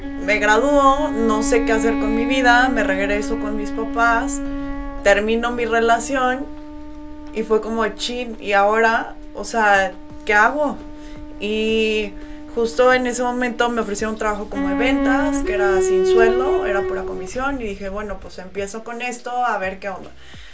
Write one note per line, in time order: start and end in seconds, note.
0.00 5.20 C#4
5.20 14.52 D4
14.53 15.44 C#4
15.44 17.26 F#4